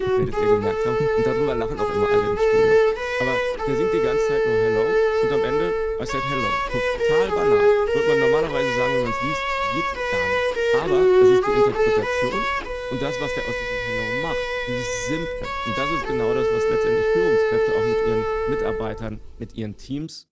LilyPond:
\new Staff \with { instrumentName = "viola" } { \time 4/4 \tempo 4 = 101 fis'8 gis'8 a'2 gis'4 | a'4 b'4 a'2~ | a'2~ a'16 cis''4 b'8 ais'16~ | ais'16 gis'4 ais'4 b'4 cis''8.~ |
cis''8. b'4 ais'8 fis'4 gis'8 a'16~ | a'16 b'8 cis''8 b'2~ b'8.~ | b'2 cis''4 a'4~ | a'1 | }